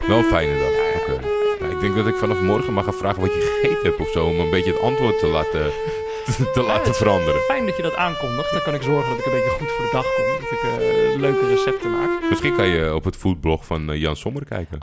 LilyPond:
\new Staff \with { instrumentName = "violin" } { \time 4/4 \tempo 4 = 150 e'4 a'2 gis'4 | fis'1 | gis'2 a'2~ | a'1 |
c''1 | d''2 ais'4 c''4 | ais'4 c''4 ais'4 a'4 | g'4. f'4 e'8 f'4 | }